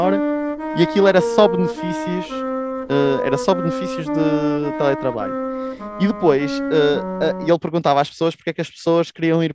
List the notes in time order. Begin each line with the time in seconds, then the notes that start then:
0.00 D4
0.57 D#4
1.17 A#3
1.75 D#4
2.28 C4
2.88 B3
3.47 C4
4.04 D4
4.61 D#4
5.17 C4
5.78 G#3
6.36 C#4
6.93 F#3